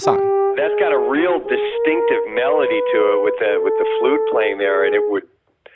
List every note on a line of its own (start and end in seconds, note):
0.02 0.57 G4
0.57 1.14 G#4
1.14 1.43 F#4
1.44 1.71 G#4
1.71 2.28 A#4
2.31 3.41 B4
3.41 4.56 A4
4.57 5.14 G#4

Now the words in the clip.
song. That's got a real distinctive melody to it with the with the flute playing there, and it would